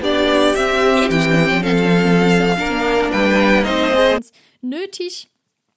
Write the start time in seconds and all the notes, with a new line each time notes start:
0.00 B3 D4 G4 D5
0.55 C4 E5
1.09 E3 G5
1.50 F3
1.62 A4 F5
2.57 A#3 D4 A#4
3.11 G3 B4 G5
3.63 C4 D#4 C5 D#5
3.94 G#4